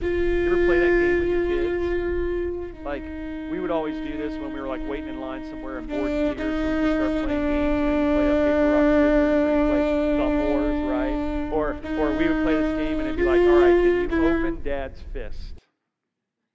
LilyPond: \new Staff \with { instrumentName = "viola" } { \time 4/4 \tempo 4 = 132 f'1~ | f'2 dis'2~ | dis'1~ | dis'4 d'4 dis'2 |
d'1~ | d'1~ | d'2 dis'2~ | dis'4 f'2 e'4 | }